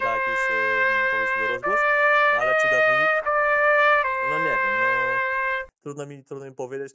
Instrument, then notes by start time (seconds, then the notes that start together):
trumpet
0.00 C5
1.62 D5
2.40 D#5
3.25 D5
4.03 C5